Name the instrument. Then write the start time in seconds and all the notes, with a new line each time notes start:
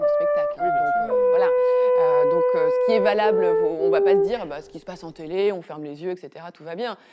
horn
0.00 D5
0.58 F5
1.09 B4
3.21 A4
3.78 G4